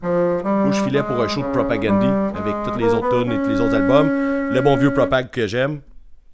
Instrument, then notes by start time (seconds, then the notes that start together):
bassoon
0.02 F3
0.43 G3
0.93 G#3
1.38 C#3
1.86 G3
2.33 G#3
2.80 A#3
3.00 B3
3.25 C#4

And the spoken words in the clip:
Moi, je filais pour un show de Propagandy avec toutes les autres tunes et tous les autres albums. Le bon vieux Propag que j'aime.